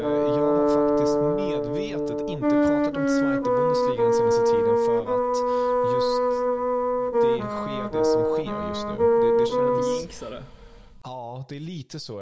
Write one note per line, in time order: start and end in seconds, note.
0.00 2.37 D3
2.40 2.92 D4
2.92 3.41 C#4
3.41 3.94 B3
3.96 5.02 A#3
5.05 7.11 B3
7.11 7.37 A#3
7.37 7.90 G#3
7.91 8.43 D#3
8.44 8.97 G#3
8.97 9.49 A#3
9.49 10.01 B3